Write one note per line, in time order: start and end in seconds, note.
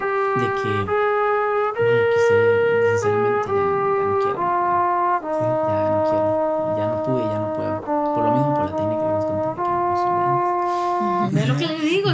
0.00 0.85 G4
0.87 1.74 G#4
1.75 3.02 A#4
3.02 3.45 G#4
3.47 4.34 G4
4.36 5.21 F4
5.21 7.82 D#4
7.86 8.70 D4
8.70 9.57 D#4
9.57 11.29 F4